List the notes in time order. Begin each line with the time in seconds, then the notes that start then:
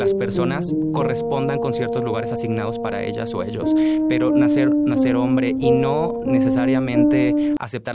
0.00 G3
0.34 F3
0.66 D#3
0.96 A#3
3.61 D#4
4.28 D4
4.94 C4
5.62 A#3
6.25 C4
6.93 D4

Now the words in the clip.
las personas correspondan con ciertos lugares asignados para ellas o ellos. Pero nacer, nacer hombre y no necesariamente aceptar